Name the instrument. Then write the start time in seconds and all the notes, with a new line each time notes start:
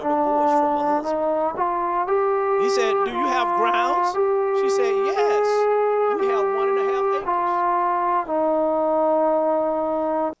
trombone
0.00 D4
1.03 D#4
1.56 F4
2.07 G4
3.11 F4
4.14 G4
5.15 G#4
6.18 G4
7.25 F4
8.26 D#4